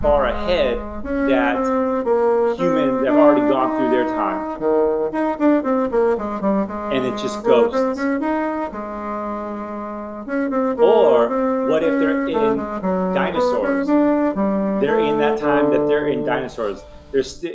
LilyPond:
\new Staff \with { instrumentName = "bassoon" } { \time 4/4 \tempo 4 = 117 gis2 cis'4 c'4 | ais4 c'4 d'4 dis'4~ | dis'4 dis4 dis'8 d'8 c'8 ais8 | gis8 g8 gis4. ais8 c'8 cis'8 |
dis'4 gis2. | cis'8 c'8 ais4 c'4 cis'4 | a8 gis8 fis4 b8 cis'8 d'4 | g4 a4 d2 | }